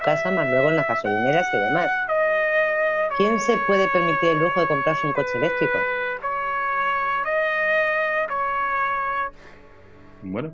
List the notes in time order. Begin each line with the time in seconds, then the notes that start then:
0.00 E5
1.04 F#5
2.08 D#5
3.10 C#5
5.15 B4
6.22 C#5
7.24 D#5
8.29 C#5